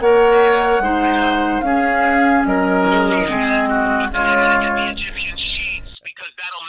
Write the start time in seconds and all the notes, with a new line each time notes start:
0.00 A#3 A#4 C#5 F#5
0.79 G#3 D#4 C5
1.60 C#4 G#4 F5
2.44 F#3 A#4 D#5
3.27 G#3 C4 G#4
3.69 F#4
4.10 C#3 G#3 F4 C#5